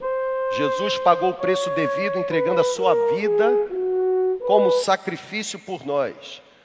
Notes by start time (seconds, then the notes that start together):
0.01 C5
1.38 C#5
2.30 B4
2.77 A#4
3.20 G#4
3.69 F#4
4.40 B4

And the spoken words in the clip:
Jesus pagou o preço devido, entregando a sua vida como sacrifício por nós.